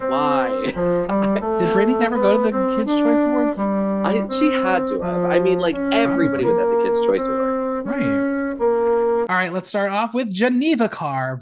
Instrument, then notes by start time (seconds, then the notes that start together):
bassoon
0.00 C4
0.75 F3
1.08 G3
1.40 A3
2.13 B3
2.51 C4
2.85 D4
3.56 G3
4.27 C4
5.01 F3
5.70 C#4
6.42 A#3
7.16 C4
7.84 C#4
8.58 A#3